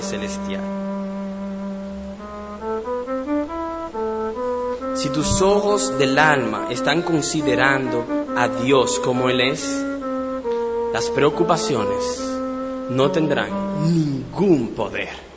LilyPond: \new Staff \with { instrumentName = "bassoon" } { \time 4/4 \tempo 4 = 138 g1~ | g4 gis4 a8 b8 c'8 d'8 | e'4 a4 b4 c'4 | g4 c'2 e'8 c'8 |
f'4 d'4 dis'8 d'8 c'4 | b4 c'4 cis'4 c'4 | ais2 a4 b4 | c'2 fis4 g4 | }